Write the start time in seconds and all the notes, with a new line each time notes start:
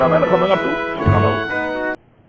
0.00 E3 B3 G#4 E5
0.23 F#3 A4
0.47 G#3 E4 B4
0.98 A3 C#5 F#5
1.48 B3 D#4 B4
1.74 F#4